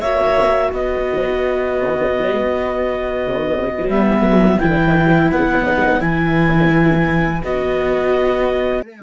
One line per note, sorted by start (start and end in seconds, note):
0.00 0.72 A#3
0.00 3.91 F#4
0.00 0.68 C#5
0.00 0.71 E5
0.68 3.87 B3
0.68 8.80 B4
0.68 3.89 D#5
3.87 4.22 G3
3.87 4.59 B3
3.87 4.59 E5
4.22 4.57 F#3
4.59 5.31 E3
4.59 5.65 E4
4.59 5.29 G5
5.31 6.01 B3
5.31 6.01 F#5
5.65 6.00 D#4
6.00 7.42 E3
6.00 7.41 E4
6.00 7.42 G#5
7.43 8.82 B3
7.43 8.82 F#4
7.43 8.82 D#5